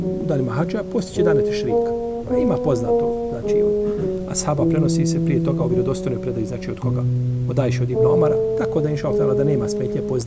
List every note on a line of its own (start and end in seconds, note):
0.00 1.13 F#3
1.15 1.68 G#3
1.68 2.25 A#3
2.28 2.85 B3
2.85 3.42 A#3
3.42 3.99 G#3
3.99 4.56 F#3
4.57 5.70 E3
5.70 6.82 F#3
6.82 7.93 B2
7.93 9.05 A3
9.05 10.18 G#3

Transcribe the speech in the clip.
u danima hađa, postiće dane tešrika. Pa ima poznato, znači, od ashaba prenosi se prije toga u vjerodostojnoj predaji, znači od koga? Od Ajše, od Ibn Omara, tako da inša Allah da nema smetnje post